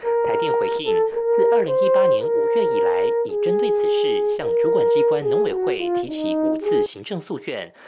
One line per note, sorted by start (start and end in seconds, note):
0.02 0.84 A#4
0.84 1.11 A4
1.12 1.66 A#4
1.66 2.20 C5
2.20 3.28 A#4
3.28 4.38 G#4
4.41 5.21 A#4
5.21 5.49 G#4
5.50 5.77 F#4
5.78 6.06 F4
6.07 6.61 D#4
6.61 6.86 G#4